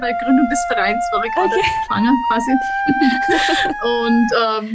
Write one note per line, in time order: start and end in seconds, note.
0.00 1.23 F5
1.23 1.85 A5
1.87 2.48 A#5
2.48 3.70 G5
3.70 4.32 G#5